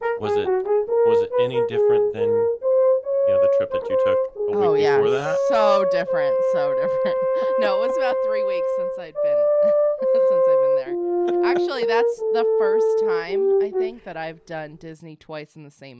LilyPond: \new Staff \with { instrumentName = "horn" } { \time 4/4 \tempo 4 = 138 ais'8 gis'8 fis'8 gis'8 ais'4 b'8 ais'8 | gis'4 ais'4 c''4 cis''4~ | cis''8 c''16 ais'16 c''4 gis'2 | cis''2 c''2~ |
c''1~ | c''4 d''2 c''4~ | c''4 f'2 ais'4 | a'2~ a'8 g'4 fis'8 | }